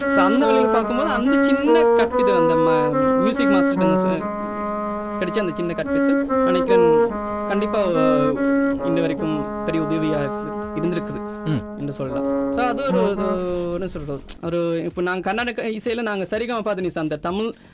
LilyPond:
\new Staff \with { instrumentName = "bassoon" } { \time 4/4 \tempo 4 = 144 cis'4 a4 gis4 cis'4 | ais4 b2 c'4 | cis'4 fis4 gis2~ | gis2 cis'4 c'4 |
ais4 gis2 c'4 | cis'4 cis4 gis2~ | gis1~ | gis4 cis2 fis8 gis8 | }